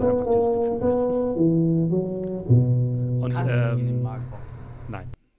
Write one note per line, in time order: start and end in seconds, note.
0.00 0.25 B3
0.25 0.80 A#3
0.81 1.35 B3
1.35 1.90 E3
1.90 2.45 F#3
2.49 4.14 B2